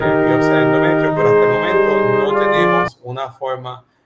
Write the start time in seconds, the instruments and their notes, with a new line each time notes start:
0.00 tuba D#3, trombone D#4, horn G4, trumpet A#4
1.15 tuba G#3, horn G#4, trumpet C5
1.70 tuba G3
2.28 trombone F4, trumpet D5
2.56 tuba F3